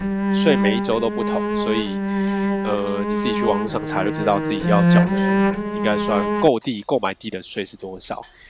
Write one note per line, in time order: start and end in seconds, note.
0.00 0.91 G3
0.93 1.85 G#3
1.85 2.77 G3
2.78 3.68 G#3
3.68 4.60 D#3
4.62 5.07 F3
5.07 5.53 G3
5.54 6.46 G#3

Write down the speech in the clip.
税每一周都不同，所以呃你自己去网络上查就知道自己要缴的应该算购地购买地的税是多少。